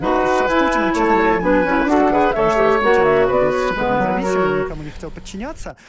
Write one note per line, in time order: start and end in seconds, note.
0.00 0.47 D#4
0.00 0.49 F#4
0.00 0.93 B4
0.00 0.47 F#5
0.47 0.94 E4
0.47 1.40 E4
0.47 0.94 G#5
0.93 1.41 A3
0.93 1.40 C#5
0.93 1.39 A5
1.39 1.63 B3
1.39 1.63 D4
1.39 1.90 B4
1.39 1.85 G#5
1.63 1.84 C#4
1.63 1.87 E4
1.84 2.31 D4
1.84 2.11 F#4
1.84 2.12 A4
1.84 2.31 F#5
2.11 2.34 G#4
2.11 2.34 B4
2.31 2.82 A3
2.31 2.56 A4
2.31 3.27 C#5
2.31 2.78 E5
2.56 2.79 G4
2.82 3.29 A#3
2.82 3.75 F#4
2.82 3.03 F#5
3.03 3.27 E5
3.27 3.75 B3
3.27 4.21 B4
3.27 3.50 D5
3.50 3.73 C#5
3.75 3.97 G#3
3.75 4.22 B3
3.75 4.22 B4
3.97 4.68 F#3
4.21 4.70 F#4
4.21 4.68 A#4
4.21 4.69 C#5